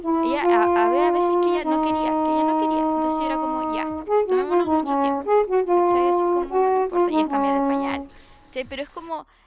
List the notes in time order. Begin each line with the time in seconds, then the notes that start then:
0.00 E4
0.39 F4
1.60 D#4
4.06 G#4
4.25 F#4
4.46 F4
4.64 D#4
4.83 C#4
5.25 G#4
5.46 F#4
5.64 F4
6.48 F#4
6.89 F4
7.09 D#4
7.26 C#4